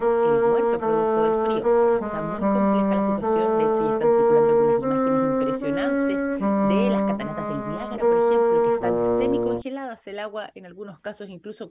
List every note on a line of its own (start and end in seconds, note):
0.00 0.79 A#3
0.80 1.60 A3
1.62 2.00 A#3
2.00 2.40 G#3
2.40 3.20 G3
3.20 4.00 A3
4.00 4.80 A#3
4.80 5.59 C4
5.59 6.39 C#4
6.39 7.18 G3
7.18 7.98 G#3
7.99 8.79 A#3
8.79 9.59 A#2